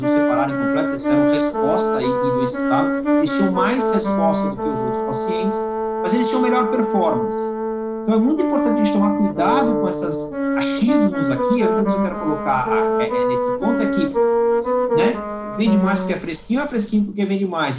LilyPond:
\new Staff \with { instrumentName = "bassoon" } { \time 4/4 \tempo 4 = 119 d'4 cis'4 d'4 a4 | b4 cis'4 d'8 cis'8 b8 a8 | g4 a2.~ | a1~ |
a8 d'2 d4.~ | d8 cis'4 d'8 cis'8 b8 a8 g8 | gis4 a4 b4 cis'4 | ais4 b8 ais8 gis4 fis4 | }